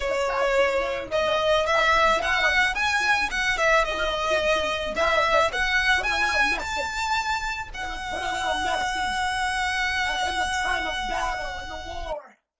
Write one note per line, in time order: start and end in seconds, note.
0.00 1.09 C#5
1.12 1.66 D#5
1.66 2.21 E5
2.21 2.74 F#5
2.74 3.29 G#5
3.30 3.57 F#5
3.57 3.84 E5
3.84 4.94 D#5
4.96 5.51 E5
5.52 6.03 F#5
6.03 6.58 G#5
6.59 7.69 A5
7.74 12.13 F#5